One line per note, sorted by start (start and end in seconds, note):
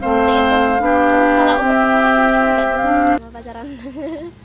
0.00 0.80 A3
0.00 0.79 C4
0.00 0.81 C5
0.00 1.60 F5
0.79 1.60 B3
0.79 1.58 D4
0.79 3.18 G4
1.58 2.78 C4
1.58 3.18 C4
1.64 2.77 E5
2.77 3.18 D4
2.77 3.17 F5